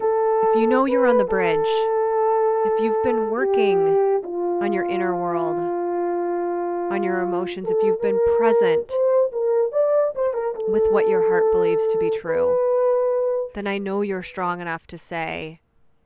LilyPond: \new Staff \with { instrumentName = "horn" } { \time 4/4 \tempo 4 = 142 a'2 b'4 a'4~ | a'1 | g'2 f'2~ | f'1~ |
f'2 a'4 ais'4~ | ais'4 c''4 ais'4 d''4 | c''8 ais'8 a'2.~ | a'4 b'2. | }